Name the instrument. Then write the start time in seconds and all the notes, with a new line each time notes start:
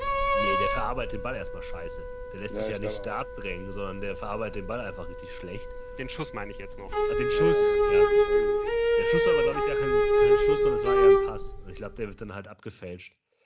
viola
0.00 C#5
0.85 B4
6.92 G#4
8.66 A#4
9.54 G#4
10.84 G4